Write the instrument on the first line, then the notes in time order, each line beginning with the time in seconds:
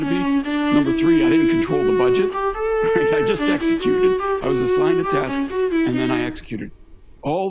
viola
0.00 C#4
0.44 D4
0.84 E4
1.67 F#4
2.33 G4
2.54 A4
3.38 D4
3.60 E4
3.80 F#4
4.19 G4
4.43 F#4
5.03 G4
5.27 C#4
5.50 F#4
5.71 E4
5.92 D#4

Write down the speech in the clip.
to be. Number three, I didn't control the budget. I just executed. I was assigned a task and then I executed. All